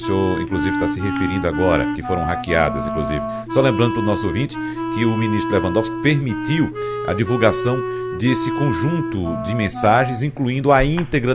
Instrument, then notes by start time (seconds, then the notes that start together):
clarinet
0.00 E4
0.48 D4
0.96 C#4
1.49 D4
1.99 B3
2.45 A3
3.46 E4
4.50 D#4
4.74 E4
6.25 D#4
6.72 G#4
7.22 F#4
8.22 E4
9.20 A3
9.70 B3